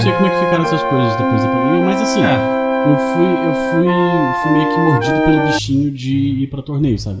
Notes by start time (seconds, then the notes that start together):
0.00 F3 F4 C5 G#5
0.61 A#3 C#5 G5
1.18 C4 C5
1.81 E4
3.84 F4 A5
4.42 D4 A#4
5.00 D#4 G5
5.33 D4